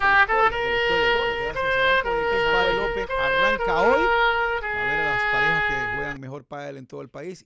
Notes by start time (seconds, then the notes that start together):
0.00 G4
0.28 A4
0.51 A#4
1.55 C5
2.04 A#4
3.08 C5
3.59 A#4
4.61 G#4